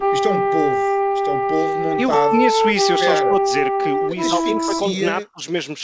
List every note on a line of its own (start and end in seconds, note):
0.00 2.05 G4
2.09 2.73 A4
2.73 4.11 G4
4.13 4.82 E4